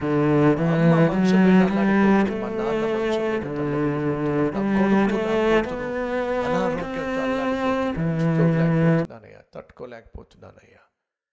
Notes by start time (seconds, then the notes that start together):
0.00 D3
0.57 E3
1.12 F#3
1.69 G3
2.28 A3
3.42 D3
4.53 G3
5.10 A3
5.64 B3
6.80 C4
7.96 E3